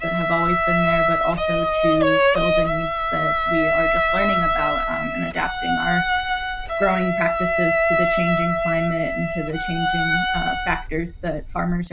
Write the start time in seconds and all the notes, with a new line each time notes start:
0.00 E5
1.37 D#5
2.02 C#5
2.35 D#5
2.66 E5
5.35 F#5
6.69 E5
9.52 F#5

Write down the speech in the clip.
that have always been there, but also to fill the needs that we are just learning about um, and adapting our growing practices to the changing climate and to the changing uh, factors that farmers